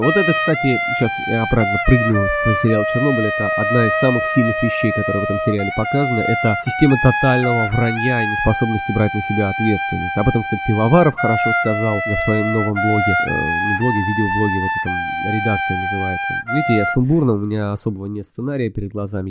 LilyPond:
\new Staff \with { instrumentName = "trumpet" } { \time 4/4 \tempo 4 = 113 dis''4 f''4 g''4 f''8 dis''8 | d''4 dis''2.~ | dis''2~ dis''8 f''16 fis''16 f''4~ | f''8 fis''8 gis''4 f''8 fis''8 gis''4 |
g''1~ | g''4 f''4 e''2 | f''4 gis''4 a''2 | g''2. f''4 | }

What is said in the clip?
Вот это, кстати, сейчас я обратно прыгну в сериал «Чернобыль», это одна из самых сильных вещей, которые в этом сериале показаны, это система тотального вранья и неспособности брать на себя ответственность. Об этом, кстати, Пивоваров хорошо сказал в своем новом блоге, э, не блоге, видеоблоге, вот этом редакция называется. Видите, я сумбурно, у меня особо особого нет сценария перед глазами.